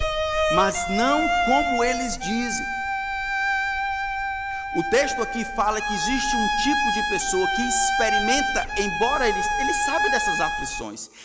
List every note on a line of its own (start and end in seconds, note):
0.00 0.72 D#5
0.74 2.19 F5
2.19 5.79 G5
5.79 7.20 G#5
7.20 8.65 G5
8.68 10.81 G#5